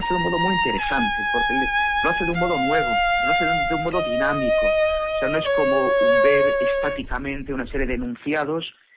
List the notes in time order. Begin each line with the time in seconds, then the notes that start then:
0.00 A#5
0.78 G#5
2.34 F5
3.92 D#5
5.44 C#5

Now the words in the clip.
hace de un modo muy interesante, porque lo hace de un modo nuevo, lo hace de un modo dinámico. O sea, no es como ver estáticamente una serie de enunciados,